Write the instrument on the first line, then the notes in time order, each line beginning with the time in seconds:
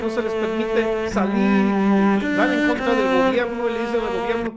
cello
0.00 A3
1.12 G3
2.21 D4
2.78 C4
3.34 A#3